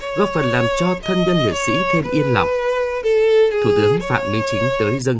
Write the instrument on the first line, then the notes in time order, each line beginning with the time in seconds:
violin
0.00 C#5
1.02 D#5
1.51 C#5
2.03 B4
3.02 A4
3.51 G#4
4.00 C#5